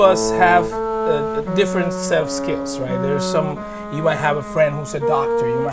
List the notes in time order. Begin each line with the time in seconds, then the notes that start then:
0.00 A2
0.70 A3
1.45 F#3
2.15 C#3
2.87 F#3
3.54 G#3
4.99 A#3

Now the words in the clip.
us have a, a, different set of skills, right? There's some you might have a friend who's a doctor, you might